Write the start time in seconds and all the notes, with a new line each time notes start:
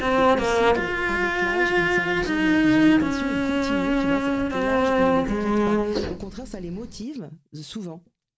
0.00 C4
0.38 A#3
0.75 F4
2.25 D#4
3.01 C#4
4.50 C4
5.27 G#3